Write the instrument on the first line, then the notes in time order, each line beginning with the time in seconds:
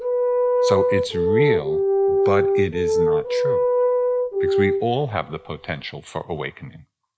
horn
0.00 B4
1.10 A4
1.62 G4
2.72 A4
3.24 B4
4.31 G4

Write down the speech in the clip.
So it's real, but it is not true because we all have the potential for awakening,